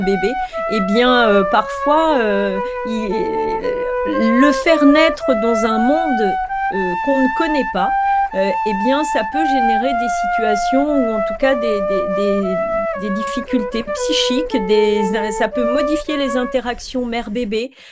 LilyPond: \new Staff \with { instrumentName = "flute" } { \time 4/4 \tempo 4 = 116 fis''4 e''4 d''4 cis''4 | b'2 a'4 b'4 | c''4 d''4 e''4 fis''4~ | fis''8 g''8 a''2 g''4 |
a''2 g''4 f''4~ | f''4 e''4 d''2 | e''4 cis''4 b'8 cis''16 d''16 b'4 | a'2 d''4 cis''4 | }